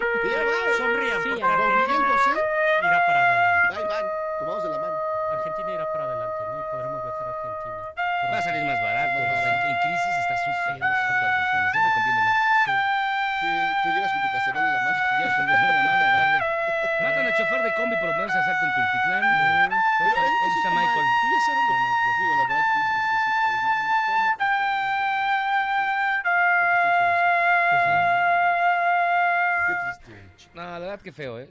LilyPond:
\new Staff \with { instrumentName = "trumpet" } { \time 4/4 \tempo 4 = 64 ais'4. c''8 cis''8 dis''8 f''4 | dis''1~ | dis''8 f''2. fis''8~ | fis''8 a''4 g''2 fis''8~ |
fis''8 g''4 e''2 fis''8~ | fis''8 g''8 a''8 ais''2~ ais''8 | a''2 g''2 | f''1 | }